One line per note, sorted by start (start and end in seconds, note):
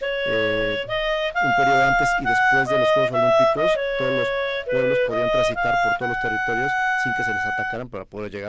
0.01 0.88 C#5
0.88 1.32 D#5
1.34 2.23 F5
2.23 2.66 F#5
2.66 3.10 D#5
3.12 3.56 E5
3.56 3.76 D#5
3.76 4.65 C#5
4.66 5.09 B4
5.09 5.54 D#5
5.54 5.99 F5
5.99 7.76 F#5